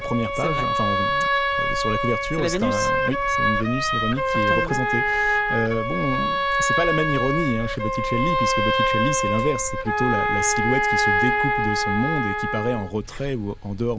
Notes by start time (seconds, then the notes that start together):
0.00 C#5
2.60 C5
3.11 C#5
3.63 D#5
4.16 C5
4.67 G#4
5.69 C#5
7.78 C5
9.85 G#4